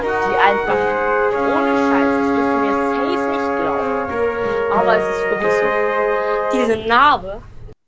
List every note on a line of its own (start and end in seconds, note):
0.00 0.65 D#4
0.00 0.66 F#4
0.00 0.66 A#4
0.06 1.33 F#5
0.66 1.33 G#3
0.66 4.09 G#4
0.66 1.31 C5
1.31 3.76 C#4
1.31 5.38 C#5
1.31 4.75 F5
3.76 4.09 C4
4.09 4.43 A#3
4.09 5.39 A#4
4.44 4.74 G#3
4.74 5.38 F#3
4.74 6.70 D#5
5.38 6.69 G#3
5.38 6.72 G#4
5.38 6.73 C5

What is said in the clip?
die einfach ohne Scheiß, das wirst du mir safe nicht glauben. Aber es ist wirklich so. Diese Narbe